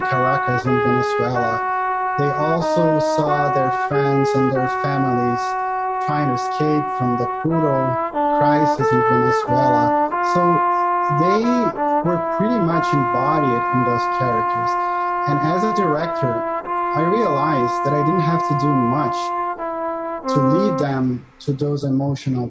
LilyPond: \new Staff \with { instrumentName = "trombone" } { \time 4/4 \tempo 4 = 92 fis'4 gis'4 fis'2 | dis'4 fis'4 gis'4 fis'4~ | fis'2.~ fis'8 e'8~ | e'8 d'4 a'4 d'4 f'8~ |
f'4. e'8 d'8 e'4 f'8~ | f'1~ | f'8 e'4 f'2~ f'8~ | f'2 e'4 c'4 | }